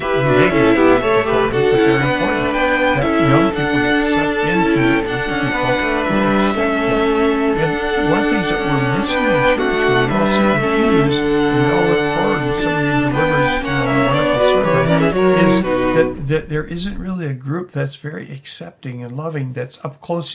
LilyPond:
<<
  \new Staff \with { instrumentName = "violin" } { \time 4/4 \tempo 4 = 119 e''2. fis''4~ | fis''4 g''4 e''4 fis''4 | a''4. g''8 fis''2 | e''2. fis''4~ |
fis''2 g''4 fis''4 | e''2 fis''2~ | fis''4 a''4 g''4 fis''8 e''8 | d''4 cis''8 d''16 e''16 cis''4 b'4 | }
  \new Staff \with { instrumentName = "violin" } { \time 4/4 b'4 a'8 g'8 cis''8 b'8 a'4 | b'2 a'2~ | a'2. b'4~ | b'4 a'2.~ |
a'2 b'4 fis'4 | b'4 a'2.~ | a'2 b'4 cis''4~ | cis''8 b'4 ais'16 gis'16 ais'4 fis'4 | }
  \new Staff \with { instrumentName = "viola" } { \time 4/4 g'8 fis'8 e'4 a'8 g'8 fis'8 e'8 | d'2 e'4 d'4~ | d'4 e'4 d'2~ | d'4 cis'2 d'4~ |
d'1~ | d'4 cis'4 d'2~ | d'2. cis'4 | d'8 fis'8 g'8 cis'8 fis'8 e'8 dis'4 | }
  \new Staff \with { instrumentName = "cello" } { \time 4/4 e'8 d'8 cis'8 b8 a4 d'8 cis'8 | b8 a8 b4 cis'4 d'4~ | d'4 cis'4 d'8 cis'8 b8 a8 | g4 a2 d'4~ |
d'4 cis'4 b4 a4 | g4 a4 d2~ | d4 d'4 b4 ais4 | b4 e4 fis4 b,4 | }
>>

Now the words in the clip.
negatively important, but they're important that young people get sucked into a group of people who accept them. And one of the things that we're missing in church when we all sit in pews and we all look forward and somebody delivers, you know, a wonderful sermon is that, that there isn't really a group that's very accepting and loving that's up close